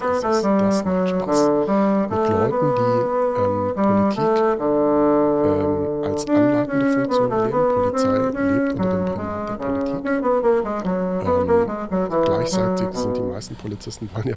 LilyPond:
\new Staff \with { instrumentName = "bassoon" } { \time 4/4 \tempo 4 = 144 b8 a8 g4 fis4 d4 | g4 a4 b2~ | b4 g4 a4 d4~ | d2. d'4 |
cis'4 b8 a8 b4 c'4 | cis'4 fis4 gis4 cis4 | cis'8 b8 ais8 gis8 fis4 b8 ais8 | gis8 fis8 e4 fis4 b,4 | }